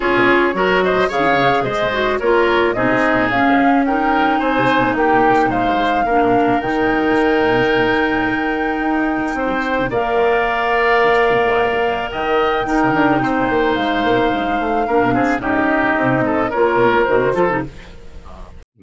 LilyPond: <<
  \new Staff \with { instrumentName = "flute" } { \time 4/4 \tempo 4 = 109 cis''4. dis''8 f''4 dis''4 | cis''4 dis''4 f''4 g''4 | gis''4 g''4 f''2 | g''1~ |
g''2 f''2~ | f''2 g''2~ | g''4 f''2. | dis''2 cis''4 c''4 | }
  \new Staff \with { instrumentName = "oboe" } { \time 4/4 gis'4 ais'8 c''8 cis''4 c''4 | ais'4 gis'2 ais'4 | c''4 g'4 c''4 ais'4~ | ais'1~ |
ais'4 c''4 d''2~ | d''2 dis''4 ais'4 | c''2. ais'8 gis'8 | g'4. a'8 ais'4. a'8 | }
  \new Staff \with { instrumentName = "clarinet" } { \time 4/4 f'4 fis'4 gis'4. fis'8 | f'4 dis'4 cis'4 dis'4~ | dis'2. d'4 | dis'1~ |
dis'2 ais'2~ | ais'2. dis'4~ | dis'2. d'4 | dis'2 f'4 fis'8 f'16 dis'16 | }
  \new Staff \with { instrumentName = "bassoon" } { \time 4/4 cis'4 fis4 cis4 gis4 | ais4 c'4 cis'2 | c'4 ais4 gis4 ais4 | dis1 |
dis'4 c'4 ais2~ | ais2 dis4 dis'8 d'8 | c'8 ais8 gis8 ais8 gis8 a8 ais8 c'8 | cis'4 c'4 ais4 dis8 f8 | }
>>